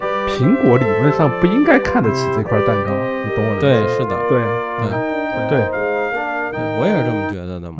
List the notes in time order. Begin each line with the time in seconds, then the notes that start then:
0.00 G3 G4 B4 D5
0.41 C4 C5 E5
0.65 B3
0.80 A3 A4
1.02 G3
1.19 F3 D5
1.62 G3 G4 B4
1.85 F4
2.02 C3 E4 G4 C5
2.45 G3 G4 B4 D5
2.84 C4 C5 D#5
3.26 G3 A#4
3.64 A3 C5
3.72 F4
4.05 A#3 A#4 D5
4.90 D#4 G5
5.11 D4
5.31 C4 C5
5.52 A#3
5.72 G#3 F5
6.11 A#3 D4 A#4
6.52 D#3 D#4 G5
6.93 D#4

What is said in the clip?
苹果理论上不应该看得起这块蛋糕，你懂我的，意思吗？是的，对对啊对对，嗯，我也是这么觉得的嘛。